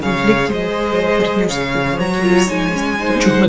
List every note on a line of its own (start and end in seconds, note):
0.00 0.50 C#3
0.00 1.99 G#4
0.00 0.47 C#5
0.00 0.51 F5
0.47 1.48 G#3
0.47 1.46 C5
0.47 1.49 D#5
1.47 1.97 C#3
1.47 2.96 C#5
1.47 1.99 F5
1.99 2.48 F#3
1.99 2.22 F#4
1.99 2.49 A#5
2.22 2.46 F4
2.46 3.47 G#3
2.46 2.71 D#4
2.46 3.21 G#5
2.72 2.97 C#4
2.99 3.47 D#4
2.99 3.47 C5
3.21 3.46 F#5